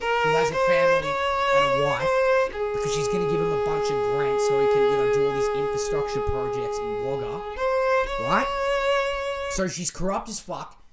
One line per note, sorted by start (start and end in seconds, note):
0.00 0.51 A#4
0.52 1.02 C5
1.02 1.99 C#5
1.99 2.49 C5
2.52 7.56 G#4
7.56 8.06 C5
8.06 9.58 C#5